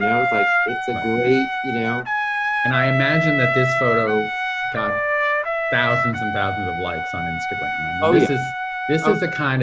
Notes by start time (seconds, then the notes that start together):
0.00 F5
0.68 F#5
2.05 G#5
2.72 E5
4.07 F#5
4.75 D5
5.44 E5
6.13 F#5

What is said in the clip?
know it's like it's a right. great you know and i imagine that this photo got thousands and thousands of likes on instagram i mean oh, this yeah. is this oh. is a kind